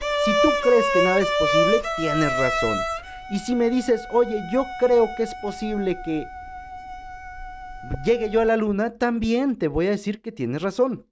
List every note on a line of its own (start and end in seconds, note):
0.01 0.61 D5
0.61 1.20 C#5
1.20 1.80 D5
1.83 3.02 E5
3.02 8.48 F#5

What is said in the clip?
si tú crees que nada es posible, tienes razón. Y si me dices, oye, yo creo que es posible que llegue yo a la luna, también te voy a decir que tienes razón.